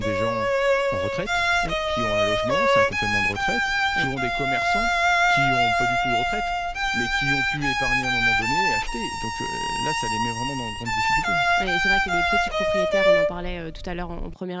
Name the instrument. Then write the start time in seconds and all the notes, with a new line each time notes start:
violin
0.01 C#5
1.26 F5
1.68 D#5
2.49 C#5
2.92 G#5
3.35 G5
4.16 F5
6.74 G5
7.61 G#5
8.03 G5
8.42 A5
8.86 A#5
10.85 A5
11.23 F5
11.66 G5
12.08 F5
12.51 D#5
12.91 D5